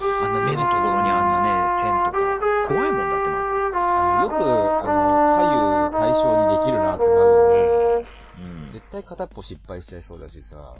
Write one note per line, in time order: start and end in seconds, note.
0.00 0.54 G4
0.54 2.12 F4
2.12 2.39 G4
2.40 2.67 G#4
2.68 3.73 G4
3.73 4.27 F4
4.30 4.84 D#4
4.86 5.91 D4
5.91 6.96 D#4
6.96 8.04 A#3